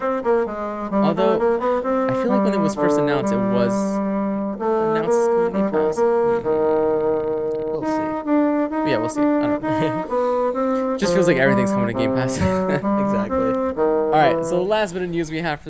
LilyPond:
\new Staff \with { instrumentName = "bassoon" } { \time 4/4 \tempo 4 = 131 c'8 ais8 gis4 g8 a8 ais8 b8 | c'4 g4 d4 g4~ | g2 a4 ais4 | g8 dis8 ais4 dis2~ |
dis4 dis'4 d'4 dis'4 | d'4 dis'4 b4 c'4 | f4 g4 c4 fis4 | g4 c'4 dis4 e4 | }